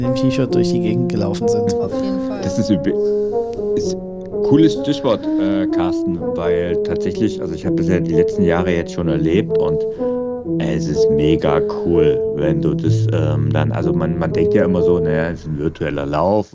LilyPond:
\new Staff \with { instrumentName = "tuba" } { \time 4/4 \tempo 4 = 126 c'4 f2 ais4 | c'4 cis'4 gis4 ais8 gis8 | fis4 gis4 cis'4 dis'4 | e'4 b8 a8 gis4 fis4 |
e4 a8 gis8 fis4 e4 | a4 b4 e4 a4 | gis4 a4 e4 a,4~ | a,4 f4 gis4 a4 | }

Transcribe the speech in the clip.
dem T-Shirt durch die Gegend gelaufen sind. Auf jeden Fall. Das ist, ist cooles Stichwort, äh, Carsten, weil tatsächlich, also ich habe das ja die letzten Jahre jetzt schon erlebt und Es ist mega cool, wenn du das ähm, dann, also man, man denkt ja immer so, naja, es ist ein virtueller Lauf